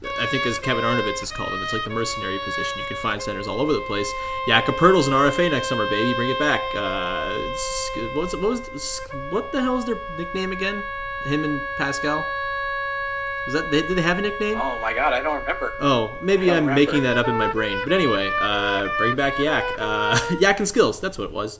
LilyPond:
\new Staff \with { instrumentName = "oboe" } { \time 4/4 \tempo 4 = 94 cis''4 c''4 dis''4 cis''4~ | cis''4 c''2.~ | c''1~ | c''2~ c''16 cis''4.~ cis''16~ |
cis''1~ | cis''1~ | cis''2~ cis''8 b'8 a'8 b'8 | cis''8 d''8 b'8 d''8 cis''8 b'8 ais'4 | }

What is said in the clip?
I think, as Kevin Arnovitz has called them, it's like the mercenary position. You can find centers all over the place. Jakob an RFA next summer, baby. Bring it back. Uh, what was what was what the hell is their nickname again? Him and Pascal. Was that they, did they have a nickname? Oh my god, I don't remember. Oh, maybe I'm remember. making that up in my brain. But anyway, uh, bring back Yak. Uh, Yak and Skills. That's what it was.